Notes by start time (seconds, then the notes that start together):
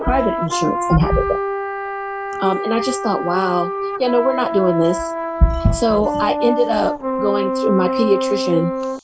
0.00 E4
0.50 F4
1.00 G4
4.01 E4
6.01 D4
6.99 C4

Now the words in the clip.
private insurance and have it done. Um, and I just thought, wow, yeah, no, we're not doing this. So I ended up going through my pediatrician.